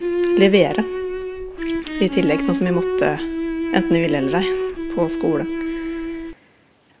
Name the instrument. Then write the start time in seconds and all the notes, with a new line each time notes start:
viola
0.00 F4
0.51 F#4
1.58 E4
1.85 D#4
2.08 C#4
2.61 F#4
3.17 E4
4.19 F#4
4.76 E4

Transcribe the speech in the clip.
levere i tillegg, sånn som vi måtte, enten vi ville eller ei, på skole.